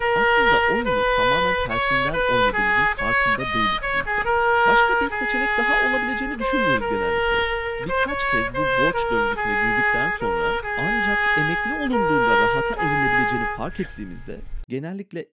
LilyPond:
\new Staff \with { instrumentName = "oboe" } { \time 4/4 \tempo 4 = 141 ais'2 b'2 | cis''4 b'4 gis'4 cis''4 | dis''4 cis''8 gis'8 ais'2 | gis'2. c''4 |
ais'2~ ais'8 c''8 cis''4 | c''4 ais'4 gis'2 | ais'4 gis'2. | ais'2 gis'2 | }